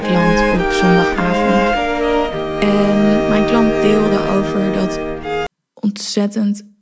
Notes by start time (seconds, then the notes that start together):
0.00 G#3 D#4 C5 G#5
0.55 A#3 G4 G5
1.15 G#3 C5 F5
1.74 A#3 D4 A#4
2.00 D#5
2.29 D#3 A#3 G4
5.22 G#4 F5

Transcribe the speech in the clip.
klant op zondagavond. En mijn klant deelde over dat ontzettend